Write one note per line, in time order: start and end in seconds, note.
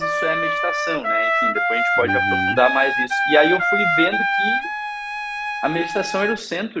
0.00 1.03 D5
1.03 1.54 E5
1.54 2.05 F5
2.07 2.55 G5
2.55 3.07 G#5
3.09 3.59 G5
3.59 4.10 F5
4.11 4.60 G5
4.60 6.40 G#5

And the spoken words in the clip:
isso é meditação, né? Enfim, depois a gente pode uhum. aprofundar mais isso. E aí eu fui vendo que a meditação era o centro